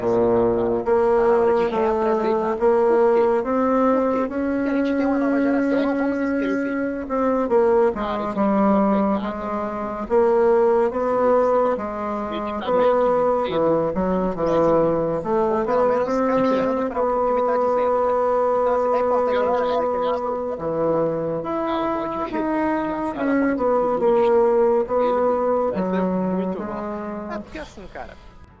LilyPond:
\new Staff \with { instrumentName = "bassoon" } { \time 4/4 \tempo 4 = 70 ais,4 ais4 a4 ais4 | c'4 cis'2.~ | cis'16 c'8 ais8 gis8 g4 gis4 ais16~ | ais8. b4 gis4 b4 e16~ |
e16 fis8 e4 a8 b8 c'4 b16~ | b1 | e4 e'4 dis'4 cis'8 b8 | ais4 b4 fis4 gis4 | }